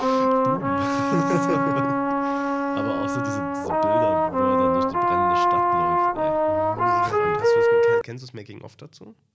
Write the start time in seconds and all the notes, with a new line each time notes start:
0.00 C4
0.60 C#4
3.70 D#4
4.31 C4
4.93 F4
6.15 D#4
6.79 F4
7.11 G#4
7.41 A#4